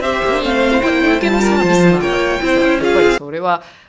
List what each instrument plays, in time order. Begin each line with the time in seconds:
0.00 cello C4, viola G4, violin C5 E5
0.24 cello A#3
0.41 cello A3, viola C4, violin F5
0.81 cello A#3, viola E4, violin G5
1.03 cello A3
1.20 cello G3, viola F4, violin A5
1.39 violin A#4
1.59 cello F3, violin C5
1.99 cello A#3, violin C#5 G5
2.40 cello C4, viola E4, violin C5
2.60 cello C#4
2.80 viola F4, violin G#4 F5
3.02 cello C4